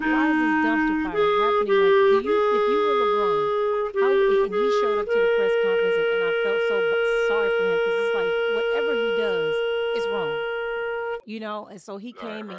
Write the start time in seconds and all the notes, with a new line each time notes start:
0.00 D#4
1.12 G#4
1.65 G4
2.23 G#4
3.93 G4
4.48 G#4
5.05 A#4